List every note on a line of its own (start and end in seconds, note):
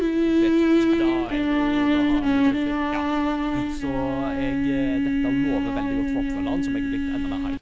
0.00 1.26 E4
1.30 2.22 D4
2.22 2.53 C#4
2.53 3.79 D4
3.79 7.57 C#4